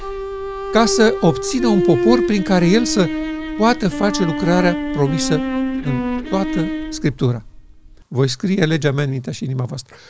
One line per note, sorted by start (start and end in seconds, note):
0.00 1.56 G4
1.57 2.32 F4
2.32 3.87 D#4
3.90 5.04 D4
5.04 5.82 C4
5.84 6.23 B3
6.24 7.02 D#4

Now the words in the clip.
ca să obțină un popor prin care el să poată face lucrarea promisă în toată Scriptura. Voi scrie legea mea în mintea și inima voastră.